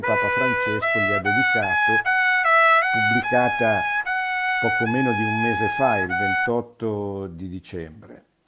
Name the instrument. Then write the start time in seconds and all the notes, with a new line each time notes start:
trumpet
0.02 B4
0.81 E5
1.24 F#5
1.61 G#5
2.04 F#5
2.44 E5
2.82 F#5
3.23 G#5
4.05 F#5
4.85 G#5
6.08 F#5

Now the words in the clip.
Papa Francesco gli ha dedicato, pubblicata poco meno di un mese fa, il 28 di dicembre.